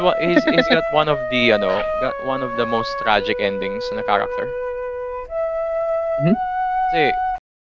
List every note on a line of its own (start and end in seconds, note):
0.00 1.05 E5
1.06 2.07 D#5
2.07 3.12 C#5
3.16 5.27 B4
5.27 6.32 E5
6.32 7.37 F#5